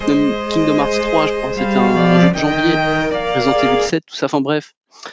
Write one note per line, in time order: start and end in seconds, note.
0.00 1.55 G#3
0.00 2.31 G#4
0.00 1.94 C5
0.00 1.56 D#5
1.56 1.94 G3
1.56 2.33 F5
1.94 2.33 F3
1.94 2.34 D5
2.33 3.11 D#3
2.33 3.51 A#4
2.33 3.10 D#5
2.33 3.11 G5
3.10 3.89 A#3
3.10 3.88 D5
3.10 3.90 F5
3.51 3.90 G#4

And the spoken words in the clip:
Même Kingdom Hearts 3, je crois, c'était un, jeu de janvier. Resident Evil 7, tout ça, enfin bref.